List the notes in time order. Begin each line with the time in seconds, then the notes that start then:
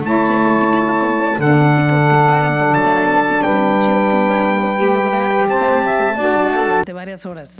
0.00 A3 E4 C#5 A5
1.38 D3 D4 A4 F#5
2.74 F#3 A5
3.42 G3 B4 G5
4.75 G4
5.47 C4 C5 A5
5.85 E5
6.15 D4 F#4 D5
6.52 A4